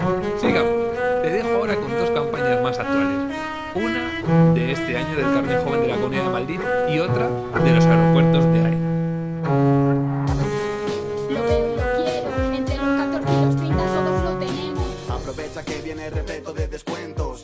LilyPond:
\new Staff \with { instrumentName = "double bass" } { \time 4/4 \tempo 4 = 127 fis8 gis8 ais4 b4 ais8 gis8 | ais4 b4 cis'4 dis'4 | e'4 e4 e'8 dis'8 cis'8 b8 | ais8 gis8 fis4 b4 b,4 |
e1 | cis2 gis2 | ais4 b4 c'4 cis'4 | cis4 fis2. | }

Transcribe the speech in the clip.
sigamos. Te dejo ahora con dos campañas más actuales. Una de este año del carnet joven de la Comunidad de Madrid y otra de los aeropuertos de AENA. Lo veo y lo quiero, entre los 14 y los 30 todos lo tenemos. Aprovecha que viene repleto de descuentos.